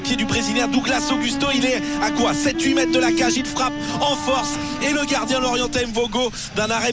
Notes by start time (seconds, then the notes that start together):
0.00 C#4
0.86 D4
1.28 C#4
1.72 D4
2.53 E4
3.37 D4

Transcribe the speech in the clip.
pieds du brésilien Douglas Augusto. Il est à quoi? 7-8 mètres de la cage. Il frappe en force et le gardien Lorientais Mvogo d'un arrêt